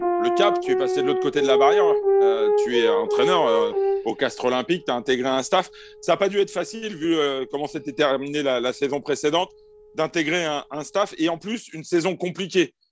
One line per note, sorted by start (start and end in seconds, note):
0.00 0.63 F4
0.63 1.31 F#4
1.35 2.02 G#4
2.02 2.35 G4
2.35 2.68 G#4
2.72 3.05 A#4
3.05 3.39 G#4
3.39 3.72 A#4
3.72 4.03 G4
4.03 11.45 G#4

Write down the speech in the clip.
le cap, tu es passé de l'autre côté de la barrière, euh, tu es entraîneur au Castres Olympique, tu as intégré un staff. Ça n'a pas dû être facile vu comment s'était terminée la, saison précédente d'intégrer un, staff et en plus une saison compliquée.